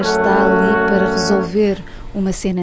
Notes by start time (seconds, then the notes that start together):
0.00 F#2 A3 C#4 F#4